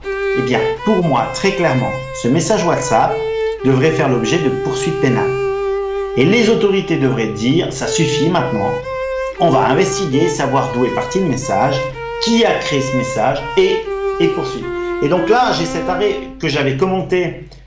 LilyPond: \new Staff \with { instrumentName = "violin" } { \time 4/4 \tempo 4 = 117 g'4 a'8 b'8 c''2~ | c''4 b'4 a'4 g'4~ | g'1~ | g'2.~ g'16 a'8.~ |
a'16 b'4 c''4 g'4. a'16~ | a'16 b'2 c''4 ais'8.~ | ais'16 c''4.~ c''16 ais'8 a'8 g'4~ | g'8 f'4 e'8 c'2 | }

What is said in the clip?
eh bien, pour moi, très clairement, ce message WhatsApp devrait faire l'objet de poursuites pénales. Et les autorités devraient dire, ça suffit maintenant, on va investiguer, savoir d'où est parti le message, qui a créé ce message et, et poursuivre. Et donc là, j'ai cet arrêt que j'avais commenté